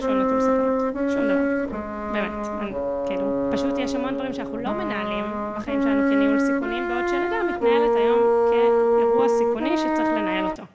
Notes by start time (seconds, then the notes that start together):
0.00 C4
0.93 C#4
1.72 G#3
2.69 C#3
4.64 G#3
5.66 C#4
6.61 F4
7.60 A#3
9.59 D#4